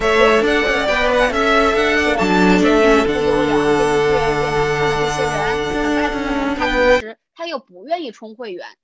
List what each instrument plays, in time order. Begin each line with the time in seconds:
0.00 cello A3, viola A4, violin C#5 E5
0.41 cello D4, violin D5 F#5
0.68 cello C#4
0.87 cello B3, viola B4, violin G5
1.13 violin F#5
1.29 cello C#4, viola A4, violin E5
1.75 cello D4, violin F#5
1.96 violin D5
2.17 cello F#3, viola D4, violin A4 A5
2.60 cello A3, violin E5
2.83 viola C#4
3.06 cello D3, viola D4, violin F#5
5.73 cello D4
6.12 cello C#4
6.56 cello B3, violin B4 G5